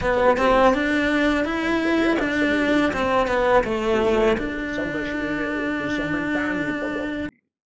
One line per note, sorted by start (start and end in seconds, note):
0.01 0.37 B3
0.37 0.74 C4
0.74 1.44 D4
1.44 2.18 E4
2.19 2.92 D4
2.92 3.27 C4
3.27 3.63 B3
3.64 4.37 A3
4.37 7.29 D4